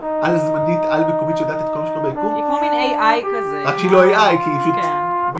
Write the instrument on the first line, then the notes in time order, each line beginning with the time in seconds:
trombone
0.00 D#4
2.14 D4
3.22 G4
4.26 F4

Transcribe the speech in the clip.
על זמנית, על מקומית שיודעת את כל מה שקורה ביקום, היא כמו מין AI כזה. רק שהיא לא AI, כי היא פשוט... כן.